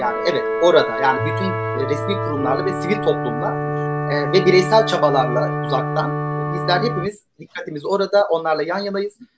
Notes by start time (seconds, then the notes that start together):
0.00 A3 E4 A4 C#5
1.17 A2
1.80 D5
2.36 D3 F#4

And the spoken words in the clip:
Yani evet orada yani bütün resmi kurumlarla ve sivil toplumla e, ve bireysel çabalarla uzaktan bizler hepimiz dikkatimiz orada, onlarla yan yanayız